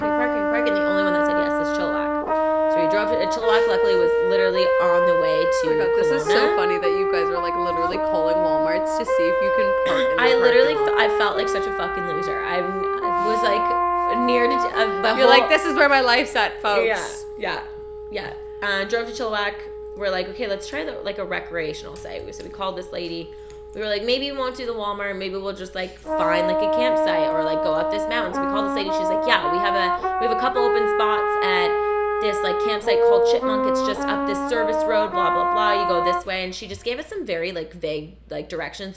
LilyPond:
\new Staff \with { instrumentName = "trombone" } { \time 4/4 \tempo 4 = 53 d'2 dis'4 ais'4 | c''4 ais'8 gis'8 g'8 f'8 dis'4 | c''4 ais'8 gis'8 g'4. f'8~ | f'4 g'4 gis'2~ |
gis'1~ | gis'2. dis'4~ | dis'4 cis'8 dis'8 f'8 fis'8 gis'4~ | gis'4 ais8 c'8 cis'8 dis'8 f'4 | }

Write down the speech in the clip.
Can we park? Can we park? And the only one that said yes was Chilliwack. So we drove to uh, Chilliwack. Luckily, was literally on the way to Oh my god, this is so funny that you guys were like literally calling Walmarts to see if you can park in the I literally. I felt like such a fucking loser. I was like near to uh, the You're whole, like, this is where my life's at, folks. Yeah, yeah, yeah. Uh, drove to Chilliwack. We're like, okay, let's try the like a recreational site. So we called this lady. We were like, maybe we won't do the Walmart. Maybe we'll just like find like a campsite or like go up this mountain. So we called this lady. She's like, yeah, we have a we have a couple open spots at this like campsite called Chipmunk. It's just up this service road. Blah blah blah. You go this way, and she just gave us some very like vague like directions,